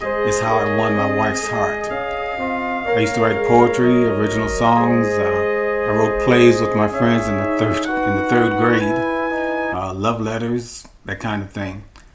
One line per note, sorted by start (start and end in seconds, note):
0.00 0.48 G#3
0.00 2.38 G#4
0.00 0.47 C5
0.00 1.89 D#5
0.47 0.94 A#3
0.47 0.94 C#5
0.94 1.41 C4
0.94 2.85 D#5
1.41 1.89 G#3
1.89 2.37 C#4
1.89 3.80 F5
2.37 2.84 C4
2.37 2.86 F4
2.84 3.32 A#3
2.84 4.76 A#4
2.84 4.75 C#5
3.35 3.81 G#3
3.81 4.76 F#3
3.81 6.91 D#5
4.76 6.91 G#3
4.76 7.86 G#4
4.76 6.91 C5
6.91 7.38 C#4
6.91 7.86 C#5
6.91 7.84 E5
7.39 8.81 D#4
7.84 8.82 F#4
7.84 9.75 B4
7.84 8.79 F#5
8.79 9.75 E4
8.79 9.30 E4
8.79 9.75 G#5
9.30 9.75 D#4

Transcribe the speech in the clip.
It's how I won my wife's heart. I used to write poetry, original songs, uh, I wrote plays with my friends in the third in the third grade, uh, love letters, that kind of thing.